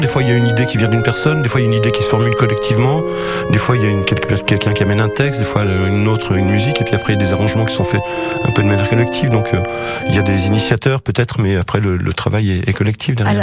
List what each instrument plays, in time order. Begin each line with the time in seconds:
0.00 tuba A#3, horn C#4 A#4, oboe F#5
0.37 tuba C4, horn D#4
0.74 tuba C#4, horn F4 G#4, oboe F5
1.08 horn F#4
1.15 horn A#4
1.48 tuba G#3, horn G#4 C5, oboe D#5
2.94 tuba F3, oboe C#5
3.69 tuba G3, horn D#4 A#4
4.43 tuba G#3, horn G#4, oboe C5
5.19 horn C#4, tuba C#4, oboe F5
5.58 horn F4
6.31 tuba C4, horn C#5, oboe G5
6.67 tuba A#3
7.04 tuba C4, horn E4 C5
7.76 horn F4, tuba F4, oboe A5
8.13 tuba E4
8.52 tuba D4, horn D5
8.91 tuba C4
9.27 tuba A#3, oboe G5
9.99 tuba C4, horn E4 C5
10.39 horn A#4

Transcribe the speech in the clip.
Des fois, il y a une idée qui vient d'une personne. Des fois, il y a une idée qui se formule collectivement. Des fois, il y a une, quelqu'un qui amène un texte. Des fois, une autre, une musique. Et puis après, il y a des arrangements qui sont faits un peu de manière collective. Donc, euh, il y a des initiateurs peut-être, mais après, le, le travail est, est collectif derrière.